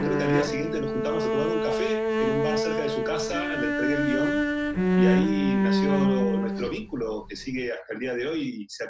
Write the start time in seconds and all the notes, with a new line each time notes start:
0.00 D3
0.45 A3
3.31 D4
4.75 F#3
5.22 G3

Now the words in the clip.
Creo que al día siguiente nos juntamos a tomar un café en un bar cerca de su casa, le entregué el guion y ahí nació nuestro vínculo que sigue hasta el día de hoy y se ha